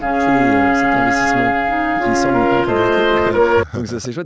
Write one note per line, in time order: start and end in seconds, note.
0.00 1.98 C#3
0.00 1.67 C#4
0.00 2.33 G#4
0.00 2.66 F5
1.67 1.99 D#4
1.98 2.64 C#4
1.98 3.63 F4
2.33 2.66 A#4
2.65 3.32 A3
2.65 3.33 C5
2.65 3.32 D#5
3.33 3.63 A#3
3.33 3.63 A#4
3.33 3.63 C#5